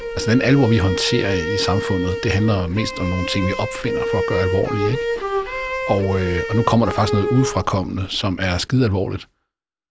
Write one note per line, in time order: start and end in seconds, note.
0.00 2.73 A#4
2.75 3.84 C5
3.84 4.65 A#4
4.65 4.92 G#4
4.92 5.19 A#4
5.20 5.45 G4
5.45 6.00 C5
6.01 6.83 A#4
6.84 7.66 G#4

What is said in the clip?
Altså den alvor, vi håndterer i samfundet, det handler mest om nogle ting, vi opfinder for at gøre alvorlige, ikke? Og, øh, og nu kommer der faktisk noget udfrakommende, som er skide alvorligt.